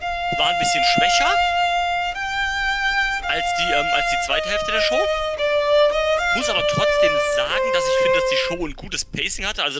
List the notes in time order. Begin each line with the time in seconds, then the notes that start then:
0.00 F5
2.14 G5
3.22 F5
4.29 D#5
5.38 D5
5.91 D#5
6.18 F5
6.40 D5
7.50 C5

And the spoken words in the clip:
war ein bisschen schwächer als die, ähm, als die zweite Hälfte der Show. Muss aber trotzdem sagen, dass ich finde, dass die Show ein gutes Pacing hatte, also